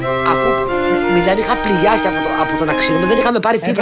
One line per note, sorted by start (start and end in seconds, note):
0.00 0.66 C4
0.00 0.68 G4
0.00 1.00 C5
0.00 0.66 E5
0.67 1.34 D4
0.67 1.33 F4
0.67 1.33 F5
1.00 2.65 A#4
1.33 3.28 D#4
1.33 2.66 D#4
1.33 2.65 G5
2.65 3.28 C4
2.65 3.28 C5
2.65 3.28 G#5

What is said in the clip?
αφού ναι, μιλάμε είχα πληγιάσει από, το, από τον αξίνο δεν είχαμε πάρει τίποτα.